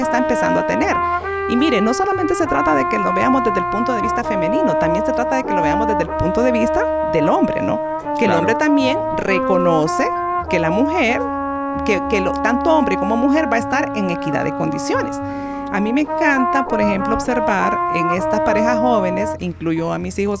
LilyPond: \new Staff \with { instrumentName = "trombone" } { \time 4/4 \tempo 4 = 99 dis'4. f'8 g'2 | f'2. dis'4~ | dis'4 d'4 dis'2~ | dis'4~ dis'16 d'4 dis'4 c'8.~ |
c'16 f'4 dis'4 cis'4.~ cis'16~ | cis'1~ | cis'2~ cis'8 dis'8 f'8 dis'8 | cis'8 dis'8 f'4 dis'2 | }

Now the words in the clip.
está empezando a tener. Y mire, no solamente se trata de que lo veamos desde el punto de vista femenino, también se trata de que lo veamos desde el punto de vista del hombre, ¿no? Que el hombre también reconoce que la mujer, que, tanto hombre como mujer va a estar en equidad de condiciones. A mí me encanta, por ejemplo, observar en estas parejas jóvenes, incluyo a mis hijos